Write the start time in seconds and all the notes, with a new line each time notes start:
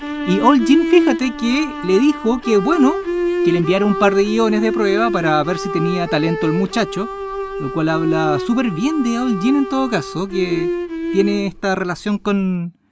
0.00 D4
0.59 E4
1.19 D4
2.43 G4
3.04 F4
3.63 G4
4.26 F4
5.44 G4
6.05 A4
6.70 G4
7.88 F#4
8.48 G4
10.30 F4
10.88 E4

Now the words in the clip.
Y Al Jean, fíjate que le dijo que, bueno, que le enviara un par de guiones de prueba para ver si tenía talento el muchacho, lo cual habla súper bien de Al Jean en todo caso, que tiene esta relación con